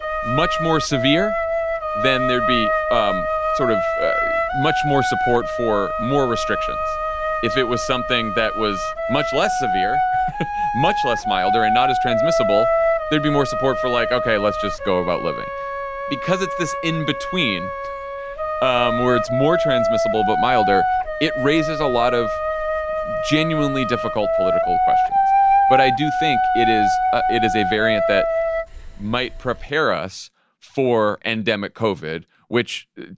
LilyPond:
\new Staff \with { instrumentName = "flute" } { \time 4/4 \tempo 4 = 67 dis''4 e''4 dis''2 | e''4 fis''4 dis''2~ | dis''2 e''8 fis''4 gis''8~ | gis''8 fis''4 e''4 dis''4.~ |
dis''8 cis''2.~ cis''8~ | cis''8 dis''4 e''4 fis''4 dis''8~ | dis''2. e''8 fis''8 | g''4 fis''2 e''4 | }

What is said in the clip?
much more severe, then there'd be um, sort of uh, much more support for more restrictions. If it was something that was much less severe, much less milder, and not as transmissible, there'd be more support for like, okay, let's just go about living. Because it's this in between, um, where it's more transmissible but milder, it raises a lot of genuinely difficult political questions. But I do think it is uh, it is a variant that might prepare us for endemic COVID, which,